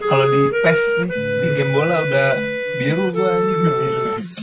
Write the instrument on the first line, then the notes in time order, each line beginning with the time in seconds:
clarinet
0.00 G#4
0.52 A#4
1.08 B4
3.13 A4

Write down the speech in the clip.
kalau di PES nih di game bola udah biru gue anjing udah biru.